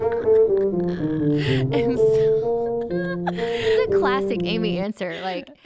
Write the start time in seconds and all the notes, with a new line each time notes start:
0.00 A#3
0.23 A3
0.48 G3
0.72 F3
0.99 D#3
1.19 D3
1.46 C3
1.70 A#3
1.96 A3
2.41 A#3
2.89 F3
3.37 A#3
3.61 A3
3.88 G3
4.35 F3